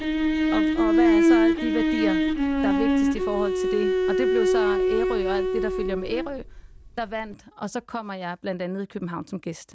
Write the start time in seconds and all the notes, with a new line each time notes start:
0.00 D#4
0.76 E4
1.56 D#4
2.36 C#4
3.15 F#4
6.08 E4